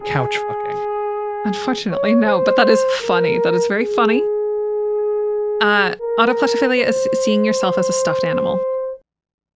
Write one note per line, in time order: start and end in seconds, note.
0.00 1.85 G#4
1.88 2.24 C#5
2.24 2.99 C5
3.00 3.75 A#4
3.76 5.99 G#4
5.99 6.74 A#4
6.75 9.00 C5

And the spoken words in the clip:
Couch fucking. Unfortunately, no, but that is funny. That is very funny. Uh, autoplushophilia is seeing yourself as a stuffed animal.